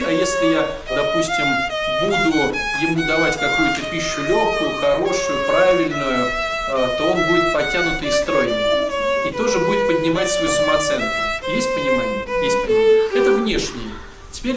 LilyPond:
\new Staff \with { instrumentName = "violin" } { \time 4/4 \tempo 4 = 142 cis''2 dis''4 f''4 | dis''4 f''8 fis''8 gis''4 fis''4 | f''4 dis''2. | cis''2 e''2 |
dis''4 e''4 fis''4 d''8 cis''8 | d''4 cis''4 b'2 | d''2 e''4 c''4~ | c''4 b'4 a'4 g'4 | }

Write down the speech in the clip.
а если я, допустим, буду ему давать какую-то пищу легкую, хорошую, правильную, то он будет подтянутый и стройный. И тоже будет поднимать свою самооценку. Есть понимание? Есть понимание. Это внешнее. Теперь